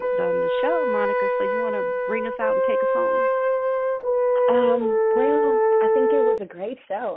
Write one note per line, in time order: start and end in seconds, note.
0.00 2.40 B4
2.40 4.00 C5
4.03 4.80 B4
4.80 6.38 A4